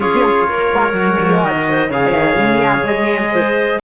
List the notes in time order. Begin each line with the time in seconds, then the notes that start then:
0.00 C#4 F4 G#4 C#5
0.48 A#3 A#4
0.73 G#3
0.93 F#3 F#4
1.20 F3
1.42 D#3 D#5
1.68 C5
1.89 C#3 G#4 C#5 F5
2.11 D#3
2.36 C#3
2.83 G#3 D#5
3.32 C5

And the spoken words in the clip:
exemplo, que os quatro maiores, eh, nomeadamente